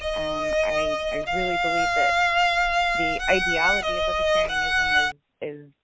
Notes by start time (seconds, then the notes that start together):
0.00 D#5
1.26 F5
3.19 F#5
3.82 D#5
4.48 F#5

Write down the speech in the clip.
um, I I really believe that the ideology of libertarianism is is